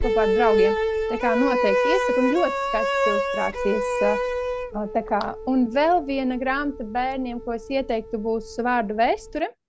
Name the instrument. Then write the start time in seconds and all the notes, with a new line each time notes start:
violin
0.02 A4
1.19 B4
2.35 C#5
3.53 B4
4.70 A4